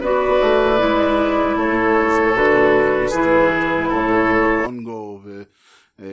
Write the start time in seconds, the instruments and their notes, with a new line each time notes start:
0.00 bassoon B3, clarinet F#4, oboe B4, flute D5
0.41 bassoon A3
0.77 bassoon G#3, clarinet E4
1.56 bassoon A3, oboe A4, flute C#5
2.34 bassoon D3, clarinet F#4, flute B4
3.10 bassoon E3, clarinet E4, oboe G#4
3.89 bassoon A2, oboe A4, flute C#5